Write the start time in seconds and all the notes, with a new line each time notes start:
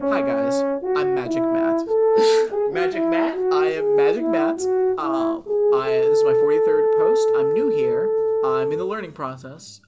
0.00 C#4
0.82 F#4
1.25 E4
1.86 A4
2.51 G#4
2.72 F#4
2.93 E4
3.32 F#4
3.75 G#4
4.16 E4
4.56 F#4
4.98 E4
5.46 G#4
5.83 A4